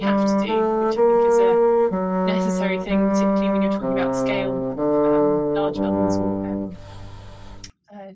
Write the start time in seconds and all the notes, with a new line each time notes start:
0.00 G3
0.46 A3
0.95 A#3
1.90 F#3
2.89 G3
3.79 C3
4.76 D3
5.74 G2